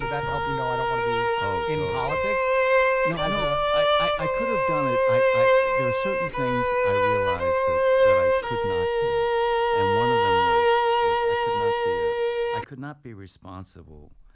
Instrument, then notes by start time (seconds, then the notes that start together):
violin
0.00 A#4
2.08 C5
3.16 D5
4.19 C5
6.33 B4
7.38 C5
8.42 A#4